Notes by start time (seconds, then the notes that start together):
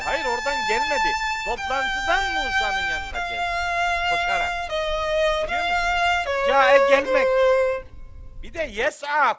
0.00 A5
1.57 G5
3.14 F5
4.69 D#5
5.47 F5
6.26 C#5
7.04 C5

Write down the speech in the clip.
Hayır oradan gelmedi. Toplantıdan Musa'nın yanına geldi. Koşarak. Biliyor musunuz? Cae gelmek. Bir de yes'a